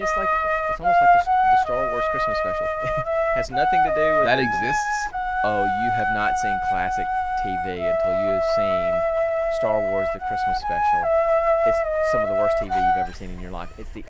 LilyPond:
\new Staff \with { instrumentName = "flute" } { \time 4/4 \tempo 4 = 147 dis''2 f''4 fis''4 | dis''2.~ dis''8 e''8~ | e''8 fis''4 dis''4 gis''4.~ | gis''8 fis''2.~ fis''8~ |
fis''2. e''4~ | e''1~ | e''4 fis''4 gis''4 e''4~ | e''4 dis''4 e''4 fis''4 | }